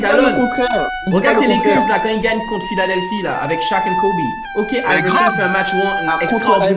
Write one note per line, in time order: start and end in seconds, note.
0.00 1.11 F#5
1.11 2.22 A5
2.24 3.33 A#5
3.33 4.44 A5
4.44 6.67 G5